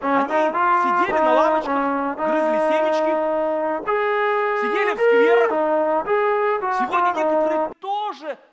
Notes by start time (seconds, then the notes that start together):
0.02 C#4
0.29 D#4
0.53 F4
1.11 D#4
1.65 C#4
2.17 D#4
3.86 G#4
4.97 A#4
5.50 D#4
6.05 G#4
6.61 F#4
6.92 F4
7.14 D#4